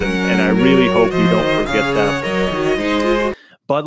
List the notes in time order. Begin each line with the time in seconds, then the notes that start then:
0.00 F#3 C#4 A#4 F#5
0.56 F#4 C#5
1.10 F3 C5 D#5
1.38 D#3
1.66 C#3 G#4 C#5 F5
1.94 F#5
2.22 F#3 A#4 D#5
2.50 D#3 F#4
2.77 G#3 D#4 C5
3.03 F4
3.20 F#4